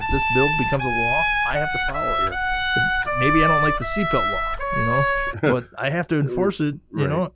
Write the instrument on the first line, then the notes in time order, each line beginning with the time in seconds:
oboe
0.00 A5
0.79 G#5
1.54 F#5
1.93 E5
2.30 F#5
3.06 D5
3.80 E5
4.59 C#5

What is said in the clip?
If this bill becomes a law, I have to follow it Yeah. if maybe I don't like the seatbelt law, you know, but I have to enforce it, you know, Right.